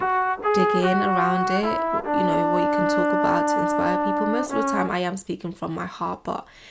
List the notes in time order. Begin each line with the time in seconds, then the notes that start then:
0.00 F#4
0.43 G#4
0.83 F#4
1.63 E4
2.04 D4
4.49 C#4